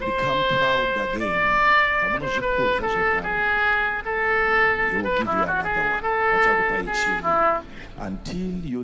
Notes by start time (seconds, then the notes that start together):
0.00 C5
1.19 D5
2.21 C5
2.41 B4
2.81 A4
3.22 G#4
4.05 A4
5.04 B4
5.25 E4
5.47 F#4
5.63 G#4
6.02 A4
6.86 G#4
7.22 E4